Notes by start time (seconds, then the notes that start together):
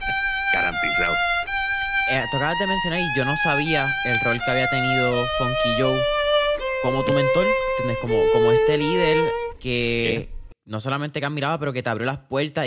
0.00 G5
0.72 F5
1.46 G5
2.19 A#5
2.93 G#5
3.65 G5
4.39 F5
5.12 D#5
5.83 D5
6.59 C5
8.08 A4
8.78 A#4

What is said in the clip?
garantizado. Eh, tocabas de mencionar y yo no sabía el rol que había tenido Funky Joe como tu mentor, ¿entendés? Como, como este líder que no solamente que admiraba, pero que te abrió las puertas